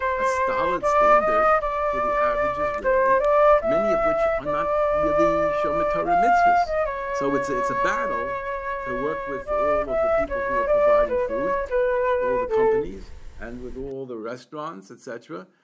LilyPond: \new Staff \with { instrumentName = "flute" } { \time 4/4 \tempo 4 = 149 c''2 d''4 dis''4 | d''2. c''4 | d''4 e''2 d''4~ | d''2. f''4~ |
f''8 dis''8 cis''2.~ | cis''2.~ cis''8 d''8~ | d''8 e''4 cis''4 d''4 b'8 | cis''4 b'2 a'4 | }